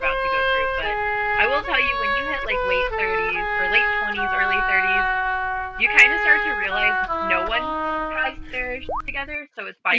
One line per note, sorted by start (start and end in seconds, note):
0.00 0.83 C5
0.83 1.63 G#4
1.63 2.47 C#5
2.49 2.90 B4
2.90 3.32 A4
3.33 4.16 G#4
4.16 5.82 F#4
5.84 6.67 G#4
6.69 7.07 F#4
7.07 7.49 E4
7.52 8.35 D#4